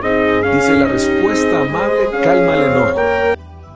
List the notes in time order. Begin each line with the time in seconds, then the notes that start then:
0.00 C4 D#4 G#4 D#5
0.42 C#4 F5
0.84 D#4 G4 D#5
1.26 C4 G#4
1.68 G#3 G#4 C5
2.12 C#4 C#5 F5
2.54 C4
2.94 A#3 A#4 G5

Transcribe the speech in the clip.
Dice la respuesta amable calma el enojo.